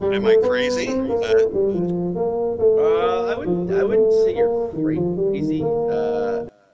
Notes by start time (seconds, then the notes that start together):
0.00 G3
0.23 A3
0.42 B3
0.86 C4
1.08 A#3
1.27 A3
1.53 G3
1.73 F3
2.15 A#3
2.58 A3
2.99 A#3
3.45 F3
3.67 G3
3.89 A3
4.35 A#3
4.73 D#3
4.95 F3
5.16 G3
5.38 D#3
5.60 A#3